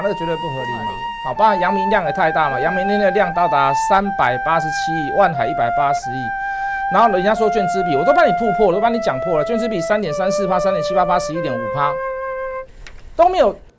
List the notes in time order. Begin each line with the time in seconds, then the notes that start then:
0.00 A#5
1.34 A5
2.03 G5
3.33 A5
4.03 G5
5.33 F5
6.01 G5
7.34 F5
8.68 E5
10.04 D5
11.33 C5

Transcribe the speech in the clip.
那个绝对不合理嘛理。好，不然阳明量也太大嘛，嗯阳明那的量到达三百八十七亿，万海一百八十亿。然后人家说券资比，我都帮你突破了，都帮你讲破了，券资比三点三四趴、三点七八趴、十一点五趴，都没有